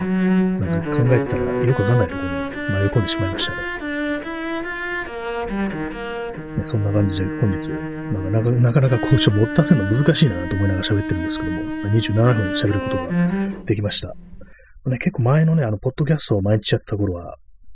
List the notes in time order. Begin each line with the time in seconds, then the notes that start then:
0.00 F#3
0.65 E3
0.85 D3
1.06 C#3
1.25 B2
1.70 B3
2.09 C#4
2.54 D4
2.93 E4
3.40 F4
3.80 D4
4.23 E4
4.64 F4
5.06 A#3
5.49 G3
5.72 D#3
5.91 A#3
6.36 D#3
8.88 D#4
9.30 D4
10.13 D#4
12.24 D4
12.69 C4
13.09 F3
13.30 G3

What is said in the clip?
なんか考えてたらよくわかんないとこに迷い込んでしまいましたね。ね、そんな感じで本日、なんかなかなかなかこう、ちょっと持ったせんの難しいなと思いながら喋ってるんですけども、まあ、27分喋ることが できました。ね、結構前のね、あの、ポッドキャストを毎日やった頃は、